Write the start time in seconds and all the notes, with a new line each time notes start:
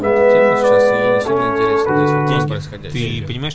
0.00 G#3 B3 B4 E5
0.62 D5
1.24 A3 C#4 A4 C#5
1.85 D3 F#4 B4